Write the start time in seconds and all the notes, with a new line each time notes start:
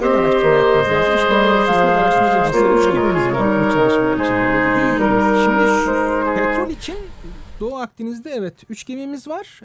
0.00 C4 G4 C5 D#5
0.42 A#3
0.86 G#3 G#4
1.28 G3
1.66 F3 F5
2.09 G#3
2.51 A#3 F4 C#5
2.94 G#3 A#4
3.14 G#4
3.32 G3 D#4 A#4
3.74 D#3
4.17 G#3 G#4 C5
4.97 G3 A#4
5.85 G#3 C5
6.25 G#4